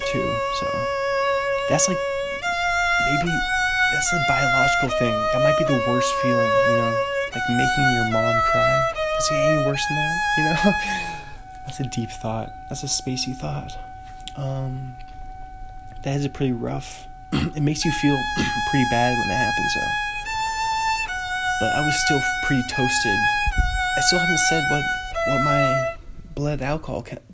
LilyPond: \new Staff \with { instrumentName = "violin" } { \time 4/4 \tempo 4 = 74 cis''2. f''4 | fis''4 f''4 dis''4 cis''4~ | cis''4 fis''4 e''4 dis''4 | gis''2 fis''2~ |
fis''1~ | fis''2 gis''2~ | gis''4 a''4 fis''2 | gis''4 fis''2 e''4 | }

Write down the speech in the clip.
too. So that's like maybe that's a biological thing. That might be the worst feeling, you know, like making your mom cry. Does it get any worse than that? You know, that's a deep thought. That's a spacey thought. Um, that is a pretty rough. it makes you feel pretty bad when that happens, though. But I was still pretty toasted. I still haven't said what what my blood alcohol